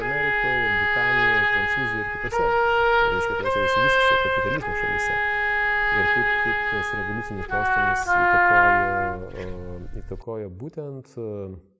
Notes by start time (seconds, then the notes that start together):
0.00 G#4
2.31 A#4
3.44 C5
4.60 G#4
7.48 F#4
8.05 F4